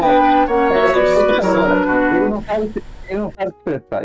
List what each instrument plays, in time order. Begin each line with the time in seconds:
0.00 bassoon B3, clarinet D4, oboe B4, flute G5
0.46 bassoon A#3, clarinet C#4, oboe C#5, flute F#5
0.70 clarinet F#4, flute E5
0.92 bassoon B3, flute D5
1.18 oboe B4
1.40 bassoon F#3, clarinet E4, oboe A#4, flute C#5
1.63 clarinet D4, flute B4
1.86 bassoon B2, oboe F#4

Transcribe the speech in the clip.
É, é sabe isso que eu falo agora. Ele não sabe, se- ele não sabe expressar.